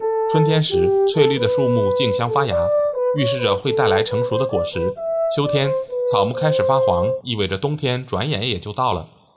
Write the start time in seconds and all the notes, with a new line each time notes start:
0.00 A4
0.69 G4
1.14 A4
1.35 B4
2.27 A4
2.49 D5
2.94 B4
3.16 C#5
3.37 B4
3.65 A4
4.07 B4
4.29 C5
4.48 D5
4.73 B4
4.95 E5
5.43 D5
5.62 C5
5.88 B4
6.31 C5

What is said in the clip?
春天时，翠绿的树木竞相发芽，预示着会带来成熟的果实。秋天，草木开始发黄，意味着冬天转眼也就到了。